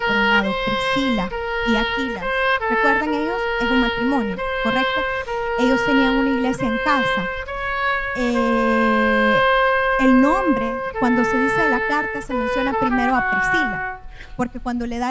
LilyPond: \new Staff \with { instrumentName = "oboe" } { \time 4/4 \tempo 4 = 137 ais'4 c''2 ais'4~ | ais'4 c''4 a'4 ais'4~ | ais'2 c''2 | ais'2. c''4~ |
c''4 cis''2 c''4~ | c''1~ | c''4 a'2. | b'4 a'8 g'8 fis'2 | }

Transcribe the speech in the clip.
por un lado, Priscila y Aquilas. ¿Recuerdan ellos? Es un matrimonio, ¿correcto? Ellos tenían una iglesia en casa. Eh, el nombre, cuando se dice de la carta, se menciona primero a Priscila, porque cuando le da